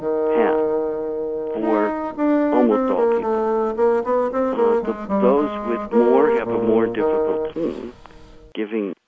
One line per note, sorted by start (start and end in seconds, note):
0.00 1.60 D#3
1.60 2.14 D#4
2.16 2.69 D4
2.69 2.96 C4
2.96 3.20 A#3
3.20 3.74 A3
3.76 4.03 A#3
4.03 4.30 B3
4.32 4.55 C4
4.55 4.82 A#3
4.82 5.08 G#3
5.08 5.34 G3
5.34 5.88 G#3
5.90 6.43 A#3
6.43 6.96 A#2
6.97 7.50 D#3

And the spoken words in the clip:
path for almost all people. Uh, the, those with more have a more difficult time giving